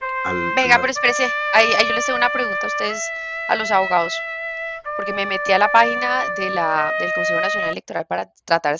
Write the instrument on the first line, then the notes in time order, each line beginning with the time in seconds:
trumpet
0.01 C5
0.94 D5
2.88 E5
4.84 D5
6.77 D#5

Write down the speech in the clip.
Al, Venga, pero espérese, ahí, yo les tengo una pregunta a ustedes, a los abogados, porque me metí a la página de la, del Consejo Nacional Electoral para tratar de